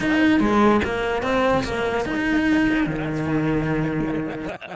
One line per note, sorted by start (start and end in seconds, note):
0.00 0.39 D#4
0.39 0.81 G#3
0.84 1.22 A#3
1.22 1.63 C4
1.64 2.05 A#3
2.05 2.86 D#4
2.86 4.49 D#3